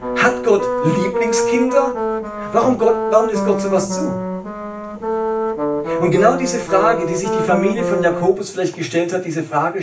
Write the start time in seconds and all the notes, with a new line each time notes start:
0.00 B2
0.57 B3
1.12 A#3
1.67 B3
1.93 A3
2.21 G#3
2.79 A3
3.32 G3
3.88 F#3
4.43 G#3
5.01 A3
5.56 D3
5.83 E3
6.13 F3
6.66 E3
7.22 A3
7.47 G3
7.76 F3